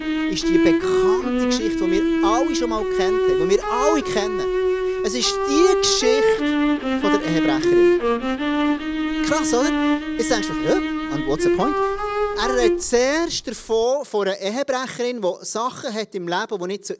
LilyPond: \new Staff \with { instrumentName = "viola" } { \time 4/4 \tempo 4 = 150 dis'4 e'4 fis'4 b4 | e'2. fis'4~ | fis'4 gis'4 fis'2~ | fis'4 g'2 a'4 |
d'4 c'8 d'8 dis'4 f'4 | ais8 c'8 d'4 dis'2 | d'4 dis'2.~ | dis'8 f'8 g'4 gis'4 g'8 f'8 | }